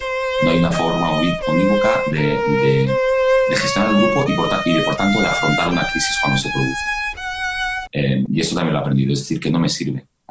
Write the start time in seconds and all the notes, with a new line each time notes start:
0.00 C5
0.71 D#5
1.41 C5
2.16 A#4
2.86 C5
3.57 C#5
4.26 D#5
4.97 F5
5.71 G5
6.43 G#5
7.17 F#5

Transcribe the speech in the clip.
No hay una forma unívoca de, gestionar el grupo y, por, de, por tanto, de afrontar una crisis cuando se produce. Eh, y esto también lo he aprendido, es decir, que no me sirve